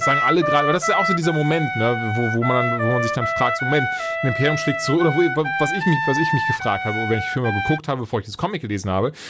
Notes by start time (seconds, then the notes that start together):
0.00 E5
0.40 D5
0.81 E5
1.22 F#5
2.41 E5
2.78 D5
3.20 E5
3.58 F#5
3.99 E5
4.98 F#5
5.43 G5
5.80 A5
6.59 F#5
7.43 G5